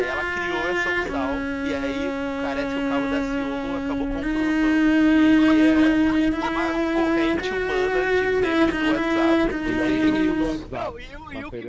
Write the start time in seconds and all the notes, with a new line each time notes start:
0.00 F4
1.08 C#4
4.22 D#4
6.32 E4
7.40 F#4
8.43 E4
8.71 D#4
8.95 E4
9.51 D#4